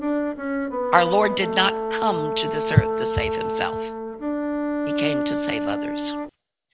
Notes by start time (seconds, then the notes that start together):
0.00 D4
0.36 C#4
0.70 B3
1.40 A3
4.19 D4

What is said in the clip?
Our Lord did not come to this earth to save himself, he came to save others.